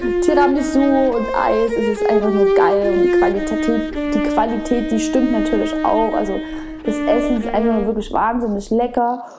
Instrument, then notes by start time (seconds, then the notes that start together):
viola
0.00 F4
0.55 D#4
1.13 C5
1.68 A#4
1.95 G#4
2.22 G4
2.82 F4
3.35 D#4
3.94 D4
4.47 D#4
6.84 D4
7.41 A#3